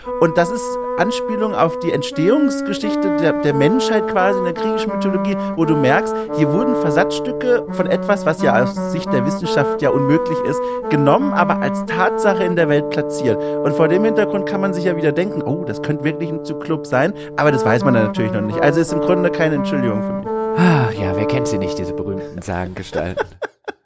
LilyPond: \new Staff \with { instrumentName = "bassoon" } { \time 4/4 \tempo 4 = 86 b2. cis'4 | d'4 a4 b8 a8 g4 | a4 d2 fis4 | g8 fis8 g8 a8 b4. a8 |
g4 a4 d2~ | d1~ | d4 a8 g8 fis8 e8 d4 | g4 a4 d2 | }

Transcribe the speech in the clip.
und das ist Anspielung auf die Entstehungsgeschichte der, der Menschheit quasi in der griechischen Mythologie, wo du merkst, hier wurden Versatzstücke von etwas, was ja aus Sicht der Wissenschaft ja unmöglich ist, genommen, aber als Tatsache in der Welt platziert. Und vor dem Hintergrund kann man sich ja wieder denken, oh, das könnte wirklich ein Zyklop sein, aber das weiß man dann natürlich noch nicht. Also ist im Grunde keine Entschuldigung für mich. Ach ja, wer kennt sie nicht, diese berühmten Sagengestalten?